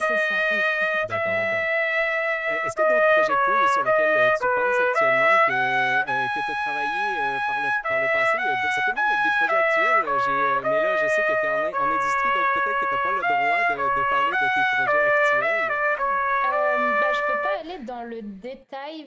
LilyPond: \new Staff \with { instrumentName = "trumpet" } { \time 4/4 \tempo 4 = 109 dis''2 e''2~ | e''4 dis''4 cis''4 dis''4 | b'4 e''4 fis''4 gis''4~ | gis''2~ gis''16 e''4 fis''8.~ |
fis''16 gis''4 e''4 cis''4 dis''8.~ | dis''4~ dis''16 cis''2~ cis''8. | f''4 cis''4 fis''4 d''4 | e''8 d''8 cis''4 d''2 | }